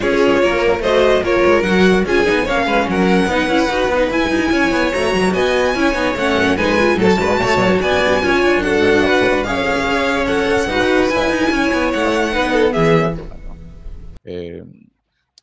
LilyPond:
<<
  \new Staff \with { instrumentName = "violin" } { \time 4/4 \tempo 4 = 146 cis''2 dis''4 cis''4 | fis''4 gis''4 f''4 fis''4~ | fis''2 gis''2 | ais''4 gis''2 fis''4 |
gis''4 a''2 gis''4~ | gis''4 fis''2 f''4~ | f''4 fis''2 gis''4~ | gis''4 fis''2 e''4 | }
  \new Staff \with { instrumentName = "violin" } { \time 4/4 gis'4 ais'4 c''4 ais'4~ | ais'4 gis'4 cis''8 b'8 ais'4 | b'2. cis''4~ | cis''4 dis''4 cis''2 |
b'4 a'8 b'8 cis''4 d''4 | cis''4 a'4 b'4 cis''4~ | cis''2 b'2 | cis''2 b'8 a'8 gis'4 | }
  \new Staff \with { instrumentName = "viola" } { \time 4/4 f'2 fis'4 f'4 | fis'4 f'8 dis'8 cis'2 | dis'8 e'8 fis'8 dis'8 e'2 | fis'2 e'8 dis'8 cis'4 |
dis'8 f'8 fis'2. | f'4 fis'2 gis'4~ | gis'4 a'4 fis'4 e'4~ | e'2 dis'4 b4 | }
  \new Staff \with { instrumentName = "cello" } { \time 4/4 cis'4 ais4 a4 ais8 gis8 | fis4 cis'8 b8 ais8 gis8 fis4 | b8 cis'8 dis'8 b8 e'8 dis'8 cis'8 b8 | a8 fis8 b4 cis'8 b8 a4 |
gis4 fis8 gis8 a8 fis8 b4 | cis'8 d'2~ d'8 cis'4~ | cis'2 dis'4 e'8 dis'8 | cis'8 b8 a4 b4 e4 | }
>>